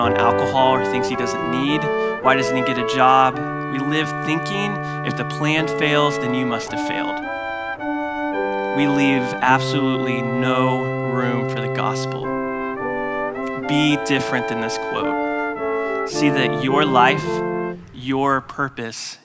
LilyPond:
<<
  \new Staff \with { instrumentName = "trumpet" } { \time 4/4 \tempo 4 = 108 g'4 b'4 cis''4 d''4 | e''4 cis''4 d''2~ | d''2 e''2 | fis''4 g''4 fis''4 g''4~ |
g''4 e''2.~ | e''2 c''4 d''4 | e''8 f''8 g''2 f''4 | e''4 d''4 c''2 | }
  \new Staff \with { instrumentName = "horn" } { \time 4/4 d'4 g'2 a'4 | b'4 a'2.~ | a'1~ | a'2. b'4~ |
b'4 g'2.~ | g'1~ | g'4 a'2.~ | a'8 g'8 f'4 g'4 f'4 | }
  \new Staff \with { instrumentName = "trombone" } { \time 4/4 b4 d'4 e'4 a4 | e'2 fis'2~ | fis'2 cis'2 | d'4 e'4 d'2~ |
d'4 c'2.~ | c'2 e'4 d'4 | c'8 d'8 e'2 d'4 | cis'4 a4 g4 a4 | }
  \new Staff \with { instrumentName = "tuba" } { \time 4/4 g,4 g4 fis8 e8 fis4 | gis4 a4 d2~ | d2 a2 | d'4 cis'4 d'4 g4~ |
g4 c2.~ | c2 c'4 b4 | c'4 cis'2 d'4 | a4 d4 e4 f4 | }
>>